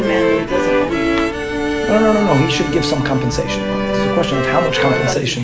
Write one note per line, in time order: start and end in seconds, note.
0.00 0.48 E4
0.00 0.46 A4
0.00 0.43 C5
0.06 0.48 A3
0.47 0.88 B3
0.47 0.89 D4
0.47 0.87 G4
0.47 0.90 B4
0.87 1.30 C#4
0.87 1.32 E4
0.87 3.43 A4
0.87 1.32 E5
1.30 2.15 D4
1.30 3.88 D4
1.30 3.45 F#5
2.17 3.45 D3
3.45 4.30 G3
3.45 4.30 B4
3.45 4.31 D5
3.89 4.73 G4
4.30 4.73 C4
4.30 5.14 C5
4.30 4.71 E5
4.71 4.94 B3
4.71 5.14 A4
4.71 5.13 F#5
4.94 5.14 A3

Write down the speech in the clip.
demand, but he doesn't owe you. No, no, no, no. He should give some compensation. It's a question of how much Oh, I thought he compensation.